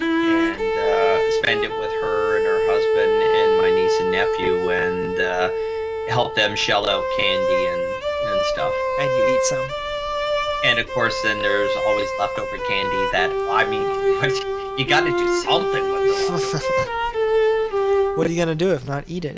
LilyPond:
\new Staff \with { instrumentName = "violin" } { \time 4/4 \tempo 4 = 105 e'4 a'4. gis'8 a'4~ | a'1~ | a'1 | c''2 d''4 c''4~ |
c''4 d''2 c''4~ | c''2 b'4 g'4~ | g'2 f'4 g'4~ | g'4 c''8 ais'8 a'4 g'4 | }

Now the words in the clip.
and uh, spend it with her and her husband and my niece and nephew and uh, help them shell out candy and, and stuff. and you eat some. And of course, then there's always leftover candy that, I mean, what, you got to do something with the leftover. What are you gonna do if not eat it?